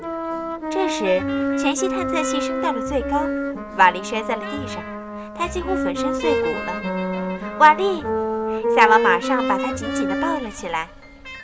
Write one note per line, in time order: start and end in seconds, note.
0.00 0.59 E4
0.59 1.15 D#4
1.15 1.74 C#4
1.75 2.94 C4
2.98 3.54 C#4
3.54 5.62 G#3
5.63 5.93 C#4
5.93 6.21 C4
6.21 6.50 A#3
6.51 6.81 G#3
6.82 7.39 F#3
7.39 7.98 G#3
8.02 8.61 A3
8.61 9.19 A#3
9.19 9.79 C4
9.80 10.39 C#4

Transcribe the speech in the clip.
这时，全息探测器升到了最高，瓦力摔在了地上。他几乎粉身碎骨了，瓦力！夏娃马上把他紧紧地抱了起来。